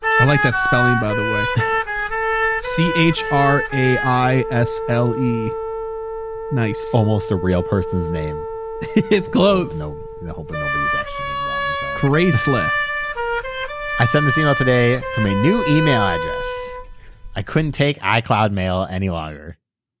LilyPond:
\new Staff \with { instrumentName = "oboe" } { \time 4/4 \tempo 4 = 114 a'8 gis'8 fis'4 b'4 a'8 gis'8 | a'4 b'4 a'4 gis'4 | a'1~ | a'1~ |
a'1 | d''4 cis''2 d''4~ | d''4 ais'8 c''8 d''2~ | d''8 c''8 b'2. | }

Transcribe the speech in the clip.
I like that spelling, by the way. C H R A I S L E. Nice. Almost a real person's name. it's close. No, I hope nobody's actually named that. I'm sorry. Chrysler. I sent this email today from a new email address. I couldn't take iCloud mail any longer.